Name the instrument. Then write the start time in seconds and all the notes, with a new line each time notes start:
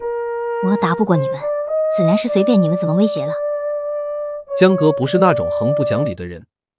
horn
0.00 A#4
1.12 C5
1.40 D5
1.67 D#5
2.26 D5
4.47 C#5
5.05 D5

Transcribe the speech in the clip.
：“我打不过你们，自然是随便你们怎么威胁了。”江哥不是那种横不讲理的人，